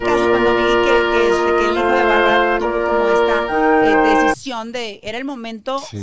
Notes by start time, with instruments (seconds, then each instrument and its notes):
0.00 bassoon A#2, clarinet F4, oboe A#4, flute D5
0.88 bassoon A#3
1.30 flute D#5
1.73 bassoon A3, oboe C5, flute F5
2.60 bassoon A#3, oboe A#4, flute D5
3.47 bassoon D#3, clarinet D#4, flute G5
3.91 oboe C5